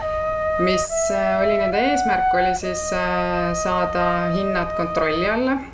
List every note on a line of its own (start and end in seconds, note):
0.00 0.86 D#5
0.88 1.71 E5
1.71 2.57 F#5
2.61 5.37 D#5